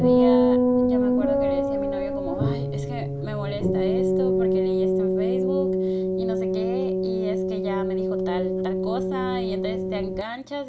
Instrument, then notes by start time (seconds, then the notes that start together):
tuba
0.00 B3
1.19 C#4
2.40 C#3
3.62 F#3